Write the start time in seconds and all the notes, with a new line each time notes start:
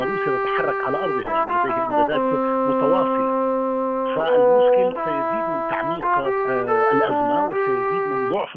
0.00 G4
1.26 E4
1.48 F4
1.68 E4
1.89 D4
2.12 C4
4.24 B3
4.95 E4
6.02 F4
6.24 G4
6.67 A4
7.08 D4
7.51 G4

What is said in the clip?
روسيا تتحرك على أرضها يعني لديها إمدادات متواصلة فالمشكل سيزيد من تعميق آه، الأزمة وسيزيد من ضعف